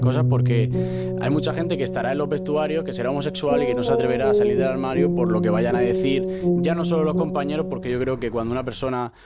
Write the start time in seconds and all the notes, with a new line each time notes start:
0.00 B2
0.72 F#3
3.49 B3
3.84 A#3
4.21 G#3
4.55 F#3
4.94 F3
5.69 F#3
6.41 F3
7.13 F#3